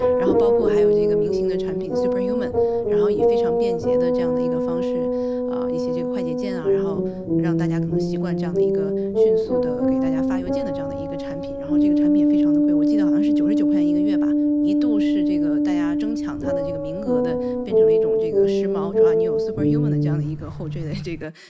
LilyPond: \new Staff \with { instrumentName = "tuba" } { \time 4/4 \tempo 4 = 95 b8 ais8 gis4 fis4 b4 | ais8 gis8 ais4 b2~ | b2~ b8 g8 fis8 e8~ | e8 f4 g4 a8 b8 c'8~ |
c'8 cis'2 d'4.~ | d'1~ | d'2 cis'4 b4 | a4 g4 a4 d4 | }